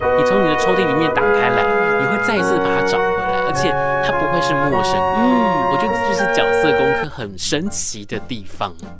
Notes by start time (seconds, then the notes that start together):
0.00 B3 F#4 B4 D#5
0.57 A#3
1.14 G#3 G#4 F5
2.35 F#3 C#4 A#4 F#5
2.94 F#4
3.22 B4
3.51 C#3 C#5 G#5
4.12 F4
4.70 F#3 F#4 A#5
5.30 F4
5.87 A#3 A#4
6.17 G5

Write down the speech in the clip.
你从你的抽屉里面打开来，你会再一次把它找回来，而且它不会是陌生的。嗯，我觉得这就是角色功课很神奇的地方。